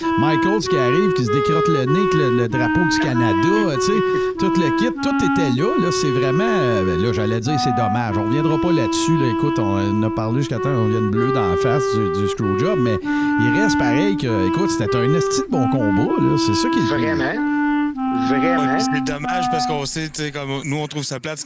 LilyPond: \new Staff \with { instrumentName = "clarinet" } { \time 4/4 \tempo 4 = 97 e'4 fis'4 gis'4 fis'4 | dis'4 e'4 fis'4 e'4 | cis'4 fis'2. | b4 e'2.~ |
e'4 fis'4 g'2 | fis'4 d'2 e'4 | g'4 c'8 d'8 e'2 | d'4 c'2 b4 | }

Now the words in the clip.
Michaels qui arrive, qui se décrotte le nez avec le, le drapeau du Canada, tu sais, tout le kit, tout était là. Là, c'est vraiment, euh, ben, là, j'allais dire, c'est dommage. On reviendra pas là-dessus, là. Écoute, on a parlé jusqu'à temps qu'on vienne bleu dans la face du, du Screwjob, mais il reste pareil que, écoute, c'était un esti de bon combat, là. C'est ça qui est plus- Vraiment. Ouais, c'est dommage parce qu'on sait, tu sais, comme nous, on trouve ça plate ce